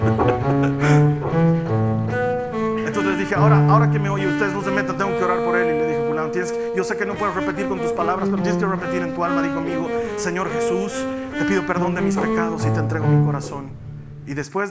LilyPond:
\new Staff \with { instrumentName = "double bass" } { \time 4/4 \tempo 4 = 143 a,8 b,8 cis4 d4 e4 | a,4 b4 a4 d'4 | d2 d'4 c'4 | ais1~ |
ais4 dis'8 d'8 c'8 ais8 gis8 g8 | f4 c'4 cis'4 c'8 ais8 | gis4 ais4 c'4 d'4 | f8 g8 a4 a,4 d4 | }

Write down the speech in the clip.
Entonces les dije, ahora, ahora que me oye, ustedes no se metan, tengo que orar por él. Y le dije, fulano, tienes, yo sé que no puedes repetir con tus palabras, pero tienes que repetir en tu alma, digo conmigo, Señor Jesús, te pido perdón de mis pecados y te entrego mi corazón. Y después